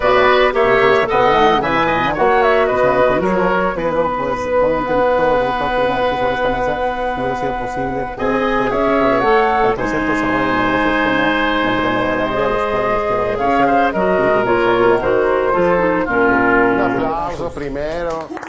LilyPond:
<<
  \new Staff \with { instrumentName = "flute" } { \time 4/4 \tempo 4 = 112 d''4 e''4 fis''4 gis''4 | fis''8 e''8 dis''4 cis''4 b'4~ | b'4 fis''2.~ | fis''2.~ fis''16 gis''8.~ |
gis''16 e''4 fis''4 gis''4.~ gis''16~ | gis''2. dis''4~ | dis''4 f''4 dis''4 cis''4 | c''2 ais'2 | }
  \new Staff \with { instrumentName = "oboe" } { \time 4/4 b'4 cis''4 dis''4 e''8 dis''8 | cis''4 b'4 ais'4 b'4~ | b'1~ | b'2.~ b'16 dis''8.~ |
dis''16 cis''2 c''4.~ c''16~ | c''1~ | c''4 cis''8 c''8 ais'2~ | ais'4 a'4 f'2 | }
  \new Staff \with { instrumentName = "clarinet" } { \time 4/4 fis'4 g'4 a'4 b'4 | fis'2. dis'4~ | dis'1~ | dis'2.~ dis'16 gis'8.~ |
gis'4~ gis'16 a'4 dis'4.~ dis'16~ | dis'2. gis'4~ | gis'2 fis'4 f'4 | fis'4 f'8 dis'8 cis'2 | }
  \new Staff \with { instrumentName = "bassoon" } { \time 4/4 b4 ais4 b8 a8 e4 | ais4 b4 fis4 b4~ | b1~ | b2.~ b16 c'8.~ |
c'16 cis'4 a4 gis4.~ gis16~ | gis1~ | gis4 cis'4 fis8 gis8 ais4 | dis4 f4 ais,2 | }
>>